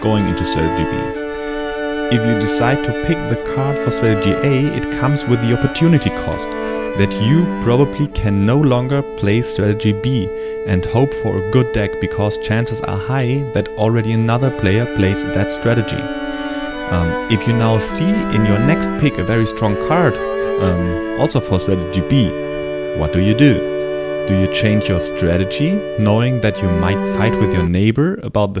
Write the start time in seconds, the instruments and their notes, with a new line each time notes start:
0.00 cello C#4, viola E4, violin A4 A5
1.13 viola D4, cello D4, violin F#5
3.43 viola A3, cello C#4, violin E5
4.62 cello D4, viola D4, violin F#5
5.19 cello C#4
5.75 cello B3, violin B4
6.34 cello A3
6.91 cello G3, violin E5
8.06 cello A3, viola C#4, violin A4
14.41 viola D4, cello D4, violin F#5
15.59 cello C#4
16.71 cello B3, violin B4
17.31 cello A3
17.88 cello G3, viola E4, violin E5
19.00 cello A3, violin A4 C#5
19.63 viola F#4
20.16 viola G4
20.75 viola E4
21.32 cello D3, viola F#4, violin D5
26.53 cello G3, viola G4, violin B4
27.11 viola F#4